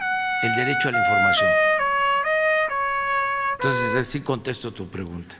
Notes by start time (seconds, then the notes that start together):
0.00 F#5
0.92 F5
1.36 D#5
1.78 C#5
2.23 D#5
2.69 C#5
3.59 B4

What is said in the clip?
el derecho a la información. Entonces, así contesto tu pregunta.